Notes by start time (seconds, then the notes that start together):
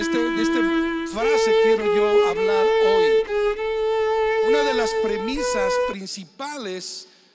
0.00 E4
1.19 A4
1.80 G#4
2.35 A4
3.27 G#4
3.56 A4
5.35 B4